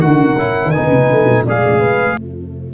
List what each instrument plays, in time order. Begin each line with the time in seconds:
0.00 tuba D#4, trombone F#4, horn A#4, trumpet F#5
0.36 tuba C#4, trombone E4
0.70 trombone D#4, horn B4, trumpet G#5
0.77 tuba B3
1.11 tuba A3
1.45 tuba G#3, trombone G#4, horn D5, trumpet F5
1.79 horn B4